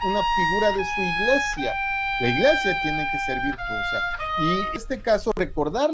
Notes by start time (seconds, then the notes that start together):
0.00 A#5
0.78 G#5
1.56 G5
3.57 F5
4.18 D#5